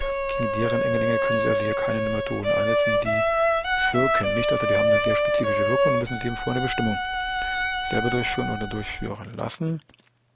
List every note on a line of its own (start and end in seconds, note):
0.00 2.42 C#5
2.43 3.04 D5
3.05 3.64 E5
3.64 3.94 F#5
3.94 4.23 E5
4.23 5.43 D5
5.43 6.03 C#5
6.06 9.09 F#5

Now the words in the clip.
gegen deren Engelinge können Sie also hier keine Nematoden einsetzen, die wirken nicht. Also die haben eine sehr spezifische Wirkung und müssen Sie eben vor eine Bestimmung selber durchführen oder durchführen lassen.